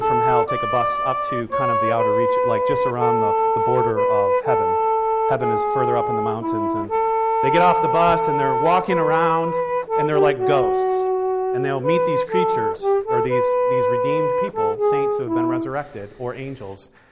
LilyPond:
\new Staff \with { instrumentName = "saxophone" } { \time 4/4 \tempo 4 = 122 a'4 d''2 cis''4 | b'2 a'2 | b'4 a'2 gis'4~ | gis'4 e'4 a'2~ |
a'2 b'2 | a'8 g'8 fis'2. | b'4 a'4 g'8 a'8 b'4~ | b'4. a'8 gis'4 e'4 | }